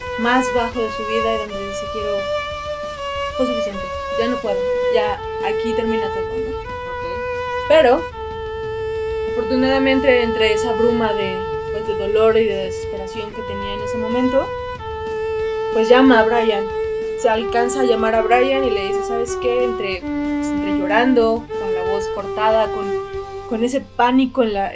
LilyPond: \new Staff \with { instrumentName = "violin" } { \time 4/4 \tempo 4 = 81 b'4 cis''4 d''2 | cis''8 d''8 cis''4 b'4 a'4~ | a'4 b'2 a'4~ | a'1~ |
a'2 b'2 | a'2.~ a'8 g'8~ | g'8 fis'8 g'4 fis'4 d'4~ | d'4 a'4 g'2 | }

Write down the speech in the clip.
más bajo de su vida y donde dice quiero, fue suficiente, ya no puedo, ya aquí termina todo, ¿no? Ok. Pero, afortunadamente entre esa bruma de, pues, de dolor y de desesperación que tenía en ese momento, pues llama a Brian. Se alcanza a llamar a Brian y le dice, ¿sabes qué? Entre, pues, entre llorando, con la voz cortada, con, con ese pánico en la,